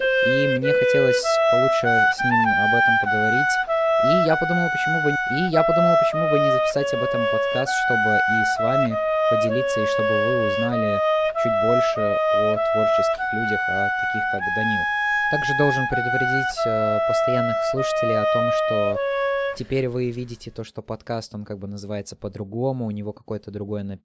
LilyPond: \new Staff \with { instrumentName = "clarinet" } { \time 4/4 \tempo 4 = 98 c''4 b'4 e''4 fis''8 g''16 a''16 | g''4 fis''4 e''4 fis''4~ | fis''4 e''4 dis''4 cis''4~ | cis''8 fis''4. e''8 dis''4 cis''8~ |
cis''4. dis''4 e''4 dis''8~ | dis''8 e''4 fis''2 gis''8~ | gis''2 fis''4 e''4~ | e''4 dis''2 cis''4 | }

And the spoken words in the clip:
и мне хотелось получше с ним об этом поговорить, и я подумал, почему бы, и я подумал, почему бы не записать об этом подкаст, чтобы и с вами поделиться, и чтобы вы узнали чуть больше о творческих людях, о таких как Данил. Также должен предупредить э, постоянных слушателей о том, что теперь вы видите то, что подкаст, он как бы называется по-другому, у него какое-то другое